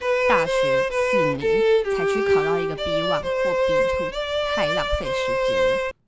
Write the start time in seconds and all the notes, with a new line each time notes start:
0.00 B4
0.45 C5
0.89 B4
1.41 A4
1.84 G4
2.77 D5
3.22 C5
4.12 D5
5.03 C5